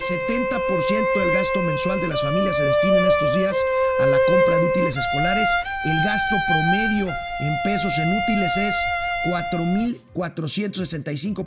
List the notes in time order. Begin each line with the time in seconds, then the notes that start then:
0.00 C5
2.11 D5
3.51 C5
4.95 F5
5.64 G5
7.07 F5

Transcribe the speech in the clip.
70% del gasto mensual de las familias se destina en estos días a la compra de útiles escolares. El gasto promedio en pesos en útiles es 4.465